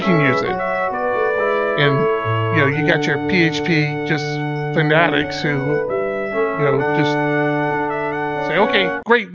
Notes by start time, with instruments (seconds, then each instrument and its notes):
0.00 tuba A3, trombone C#4, horn A4, trumpet E5
0.22 tuba G#3, horn B4
0.44 tuba F#3, trombone F#4, horn C#5, trumpet F#5
0.58 trumpet E5
0.90 tuba B3, horn B4, trumpet D5
1.14 tuba A3
1.34 tuba G#3, trombone E4
1.80 tuba A3, horn A4, trumpet C#5
2.23 tuba A2
2.71 tuba D3, trombone D4, trumpet F#5
4.96 tuba D4
5.20 tuba C#4
5.42 tuba B3, horn B4
5.65 tuba A3
5.88 tuba G3, trumpet E5
6.31 tuba A3, trombone C#4, horn A4
6.77 tuba D3, trombone D4, trumpet F#5
7.70 tuba D4
7.89 trumpet E5
8.12 trumpet F#5
8.34 tuba C#4
8.56 tuba B3, trombone C#4, horn C#5
8.80 tuba A#3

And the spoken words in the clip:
can use it. And you know, you got your PHP just fanatics who, you know, just say, Okay, great,